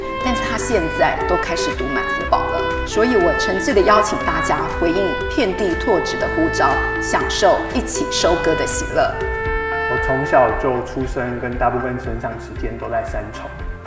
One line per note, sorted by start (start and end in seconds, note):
0.00 0.58 C5
0.58 1.16 B4
1.16 1.45 A4
1.46 1.75 B4
1.76 2.31 C#5
2.31 2.89 B4
2.90 3.77 A4
3.77 4.05 B4
4.05 4.62 C#5
4.63 5.50 B4
5.50 7.93 A4
7.93 9.08 B4
9.11 10.84 A4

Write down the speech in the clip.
但是她现在都开始读满福宝了。所以我诚挚的邀请大家回应遍地拓殖的呼召，享受一起收割的喜乐。我从小就出生，跟大部分成长时间都在三重。